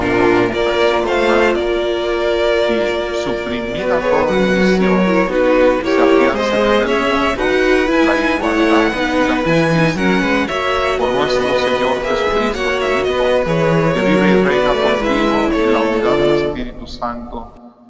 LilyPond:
<<
  \new Staff \with { instrumentName = "violin" } { \time 4/4 \tempo 4 = 116 ais'4 d''4 f''4 d''4~ | d''2.~ d''8. cis''16~ | cis''16 fis''4 cis''4 b'4 cis''8.~ | cis''16 dis''4 e''4 fis''4 gis''8.~ |
gis''16 fis''2 gis''4 fis''8.~ | fis''16 e''4 dis''2 e''8.~ | e''16 fis''8 e''8 dis''8. cis''2 | d''4 e''4 cis''4 d''4 | }
  \new Staff \with { instrumentName = "violin" } { \time 4/4 f'4 ais'4 c''4 ais'4~ | ais'2.~ ais'16 b'8.~ | b'4~ b'16 ais'4 fis'4 g'8.~ | g'16 c''4 cis''4 b'4.~ b'16~ |
b'16 cis''4 b'2 ais'8 b'16~ | b'16 cis''4 b'2~ b'8.~ | b'16 cis''4 b'4.~ b'16 ais'4 | b'2 a'2 | }
  \new Staff \with { instrumentName = "viola" } { \time 4/4 d'4 f'2.~ | f'2.~ f'16 fis'8 gis'16~ | gis'16 fis'4. e'8 dis'4 e'8.~ | e'16 gis'2 fis'4 e'8 dis'16~ |
dis'16 e'4 dis'4 e'8 dis'8 cis'8.~ | cis'16 fis'2. gis'8.~ | gis'16 fis'4.~ fis'16 gis'4 fis'4~ | fis'4 e'2 f'4 | }
  \new Staff \with { instrumentName = "cello" } { \time 4/4 ais,4 ais4 a4 ais4~ | ais2.~ ais16 b8.~ | b16 fis2 b4 ais8.~ | ais16 gis4 cis'4 dis'4 e'8.~ |
e'16 a4 b4 e4 fis8 gis16~ | gis16 ais4 b2 ais8 gis16~ | gis16 ais4 b8. e4 fis4 | b8 a8 gis4 a4 d4 | }
>>